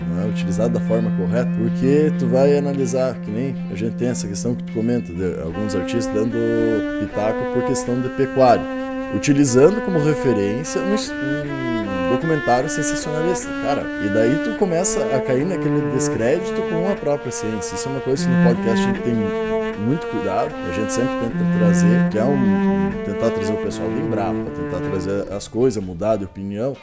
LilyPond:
\new Staff \with { instrumentName = "cello" } { \time 4/4 \tempo 4 = 76 f1~ | f2. c'4 | d'4 b4 c'2 | b4. c'8 d'8 e'8 c'8 f'8 |
d'8 b8 cis'8 d'4 a4 d8~ | d8 a4 ais4. f8 g8 | a4 ais4 c'4 f4 | g4 a4 a,4 d4 | }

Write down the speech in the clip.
Não é utilizada da forma correta, porque tu vai analisar, que nem a gente tem essa questão que tu comenta, de alguns artistas dando pitaco por questão de pecuária utilizando como referência um, um, documentário sensacionalista, cara. E daí tu começa a cair naquele descrédito com a própria ciência. Isso é uma coisa que no podcast a gente tem muito cuidado e a gente sempre tenta trazer, que é um, um tentar trazer o pessoal do Embrapa, tentar trazer as coisas, mudar de opinião.